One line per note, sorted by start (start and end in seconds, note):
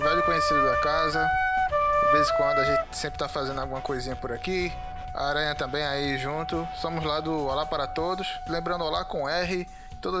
0.00 1.12 D5
1.12 1.68 F#5
1.70 2.26 D5
2.26 2.81 E5
2.81 10.17 F#5